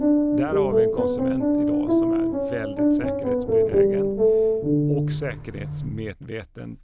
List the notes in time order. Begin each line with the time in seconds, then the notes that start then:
0.00 D4
0.51 G3
0.70 A3
0.96 B3
1.18 C4
1.40 D4
1.87 E4
2.31 C#4
2.76 D4
3.03 C#4
3.23 B3
3.48 A3
3.72 G3
4.17 A3
4.62 D3